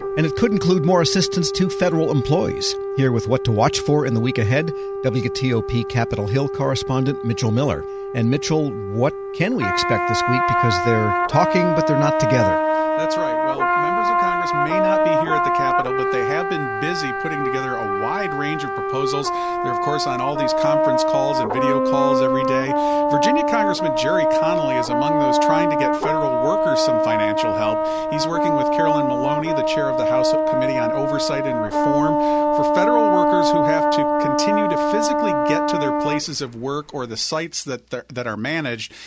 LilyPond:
\new Staff \with { instrumentName = "trombone" } { \time 4/4 \tempo 4 = 53 g'1~ | g'1~ | g'8 f'4. dis'2 | f'4 dis'8 f'8 g'2~ |
g'4 f'4 dis'4 c'4 | d'4 dis'4 d'4 dis'4~ | dis'4 d'4 dis'2 | d'1 | }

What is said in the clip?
and it could include more assistance to federal employees. Here with what to watch for in the week ahead, WTOP Capitol Hill correspondent Mitchell Miller. And Mitchell, what can we expect this week? Because they're talking, but they're not together. That's right. Well, members of Congress may not be here at the Capitol, but they have been busy putting together a wide range of proposals. They're, of course, on all these conference calls and video calls every day. Virginia Congressman Gerry Connolly is among those trying to get federal workers some financial help. He's working with Carolyn Maloney, the chair of the House Committee on Oversight and Reform, for federal workers who have to continue to physically get to their places of work or the sites that, that are managed.